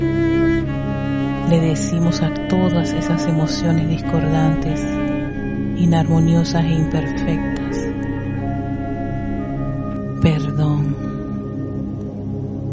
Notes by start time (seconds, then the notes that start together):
0.00 E4
0.66 C#4
2.02 D4
4.01 C#4
4.67 D4
5.32 C#4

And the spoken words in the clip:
Le decimos a todas esas emociones discordantes, inarmoniosas e imperfectas, perdón.